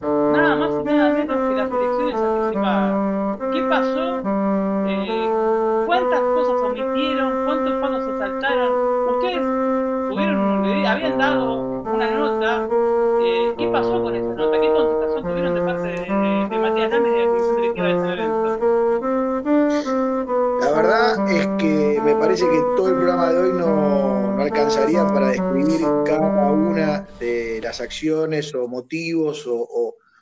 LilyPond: \new Staff \with { instrumentName = "bassoon" } { \time 4/4 \tempo 4 = 71 d4 d'8 c'8 b8 a8 g4 | c'4 g4 a4 b4 | c'2 b4 c'4 | g4 c4 a4 ais4 |
ais,4 dis4 f4 g8 a8 | ais4 f8 a8 ais8 c'8 d'8 c'8 | b8 a8 g4 a8 b8 c'4 | g4 a8 g8 fis8 d8 g4 | }